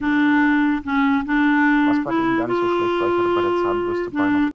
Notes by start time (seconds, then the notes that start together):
0.00 D4
0.83 C#4
1.25 D4
2.06 E4
2.45 F4
4.11 D4